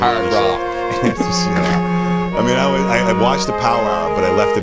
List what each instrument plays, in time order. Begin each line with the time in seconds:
0.00 cello A#3, saxophone F4, viola A#4, flute C#5
0.56 viola C5
1.13 cello F3, saxophone G#4, viola C#5
2.31 cello F#3, saxophone A#4, flute D#5
3.45 cello G#3, saxophone G#4, viola C5
4.04 viola A#4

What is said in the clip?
hard you on the rock. show. Yeah. I mean, I, was, I, I watched the Power Hour, but I left it